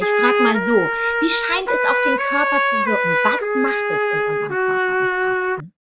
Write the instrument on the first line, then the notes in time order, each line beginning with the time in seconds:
trumpet
0.00 G#4
0.53 A#4
1.66 B4
2.17 C#5
2.85 B4
3.41 G#4
4.50 F#4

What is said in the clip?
Ich frage mal so, wie scheint es auf den Körper zu wirken? Was macht es in unserem Körper, das Fasten?